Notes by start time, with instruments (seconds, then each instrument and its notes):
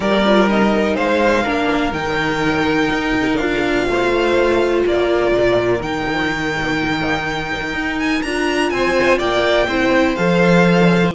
0.00 cello G3, viola G4, violin A#4 D5
0.25 viola F4
0.48 viola D#4, violin D#5
0.95 cello G#3, violin C5 F5
1.43 cello A#3, viola D4, violin A#4
1.92 cello D#3, viola D#4, violin G5
2.91 cello D#4
3.36 cello D4, viola F4, violin F5
3.87 cello A3, violin C5
4.86 cello A#3, violin A#4 D5
5.31 cello A#2
5.81 cello D#3, viola D#4, violin G5
7.73 cello D#4
7.99 violin G#5
8.22 cello D4, viola F4, violin A#5
8.69 cello C4, violin C5 G#5
9.18 cello A#3, violin D5 G5
9.67 cello C4, viola E4, violin C5
10.15 cello F3, viola A4, violin F5